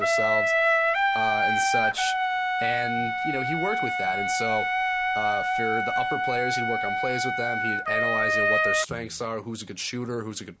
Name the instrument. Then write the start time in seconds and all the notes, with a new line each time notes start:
trumpet
0.00 E5
0.94 G5
1.96 F#5
7.86 D#5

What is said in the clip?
ourselves, uh, and such. And you know, he worked with that, and so. Uh, for the upper players, he'd work on plays with them. He'd analyze you know, what their strengths are, who's a good shooter, who's a good